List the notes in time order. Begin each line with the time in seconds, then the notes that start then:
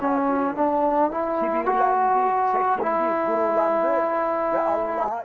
0.00 C#4
0.55 D4
1.11 E4
1.65 F#4
2.81 E4